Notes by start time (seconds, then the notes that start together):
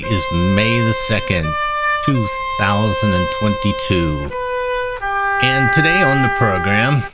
0.02 C5
1.42 D5
2.13 C5
4.30 B4
5.00 G4